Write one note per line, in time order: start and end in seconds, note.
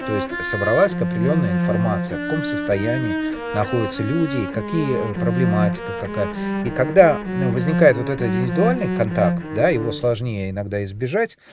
0.00 0.29 C4
0.29 0.89 F4
0.89 2.10 F3
2.10 2.71 D4
2.74 3.33 D#4
3.33 3.63 A#3
3.64 3.93 C4
3.93 4.53 C#4
4.53 5.13 G#3
5.15 5.75 F3
5.75 6.05 A#3
6.06 6.35 G#3
6.35 6.66 G3
6.68 6.98 D#3
6.99 7.25 G#3
7.25 7.56 F#3
7.58 7.88 F3
7.88 8.18 C#3
8.18 8.47 F#3
8.47 8.77 F3
8.77 9.07 F#3
9.10 9.40 F3
9.41 9.71 D#3
9.72 10.02 D3